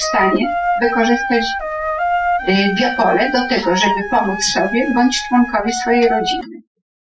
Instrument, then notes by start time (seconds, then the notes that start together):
flute
0.00 D#5
0.42 F5
0.80 G5
1.60 D#5
1.98 F5
2.38 G5
3.61 A#5
3.99 G#5
5.61 F#5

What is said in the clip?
stanie wykorzystać biopole do tego, żeby pomóc sobie bądź członkowi swojej rodziny.